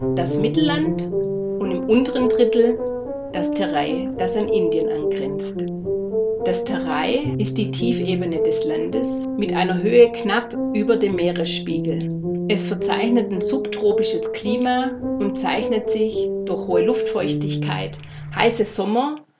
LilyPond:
\new Staff \with { instrumentName = "tuba" } { \time 4/4 \tempo 4 = 108 c8 d8 e8 f8 g4 c'8 b8 | a4 b8 cis'8 d'4 c'8 ais8 | a4 g4 f8 g8 a8 ais8 | c'4 c4 f4 a4 |
c'4 f4 ais4 c'4 | f4 e4 f4 g4 | gis4 a4 b4 c'4 | b8 a8 g4 a4 d4 | }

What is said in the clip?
das Mittelland und im unteren Drittel das Terai, das an Indien angrenzt. Das Terai ist die Tiefebene des Landes mit einer Höhe knapp über dem Meeresspiegel. Es verzeichnet ein subtropisches Klima und zeichnet sich durch hohe Luftfeuchtigkeit, heiße Sommer,